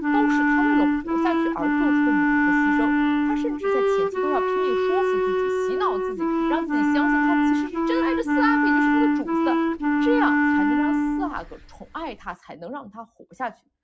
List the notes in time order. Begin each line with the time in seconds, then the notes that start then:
0.00 D4
1.03 E4
1.58 D4
3.60 G4
4.11 F#4
6.16 E4
6.66 D4
7.71 E4
8.23 D4
9.23 E4
9.79 D4